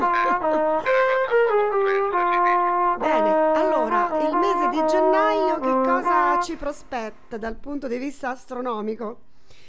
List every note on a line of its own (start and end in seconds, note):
0.00 0.40 F4
0.40 0.84 D#4
0.84 1.28 C5
1.30 1.50 A#4
1.50 1.71 G#4
1.71 2.12 G4
2.12 2.98 F4
3.03 3.89 D#4
3.89 4.10 F4
4.10 4.32 D#4
4.32 4.74 F4
4.74 5.59 D#4
5.59 6.03 C4
6.04 6.47 F4